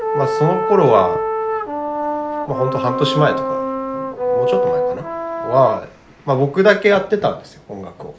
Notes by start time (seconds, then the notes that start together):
0.00 A4
1.66 D4
2.50 C4
4.16 B3
5.00 E4